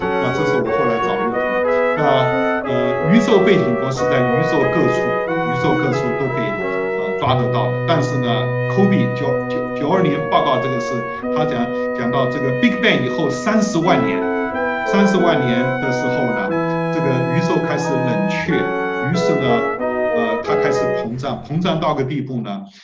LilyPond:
<<
  \new Staff \with { instrumentName = "trumpet" } { \time 4/4 \tempo 4 = 91 fis''4 cis''4 dis''8 e''8 fis''4 | e''2 dis''2 | fis''4 e''2 dis''4~ | dis''2. cis''4~ |
cis''4 dis''2.~ | dis''4 e''8 fis''8 g''4 fis''4~ | fis''4 gis''2. | fis''4 e''4 dis''4 e''8 dis''8 | }
  \new Staff \with { instrumentName = "horn" } { \time 4/4 a'8 b'8 cis''8 ais'8 b'4 dis''4 | cis''2 b'2~ | b'4. ais'16 gis'16 ais'4 b'4~ | b'2. cis''4~ |
cis''4 b'2.~ | b'4 a'4 b'8 c''8 a'8 c''8 | b'1 | a'4 gis'4 fis'8 gis'16 ais'16 b'4 | }
  \new Staff \with { instrumentName = "trombone" } { \time 4/4 cis'4 fis'4. gis'8 a'4 | gis'4 g'4 fis'4 gis'4 | fis'4 gis'8 e'8 cis'8 fis'4.~ | fis'1~ |
fis'1~ | fis'4 e'2. | dis'4 e'2 dis'4 | cis'4 b8 cis'8 dis'4 gis'4 | }
  \new Staff \with { instrumentName = "tuba" } { \time 4/4 fis8 gis8 ais8 fis8 b4. c'8 | cis'8 b8 ais4 b8 ais8 gis8 fis8 | e8 dis8 cis4 fis4 b,4~ | b,2 b4 ais4~ |
ais4 b2.~ | b4 c'4 b8 a8 b4~ | b4 e2. | fis4 gis8 ais8 b8 ais8 gis8 fis8 | }
>>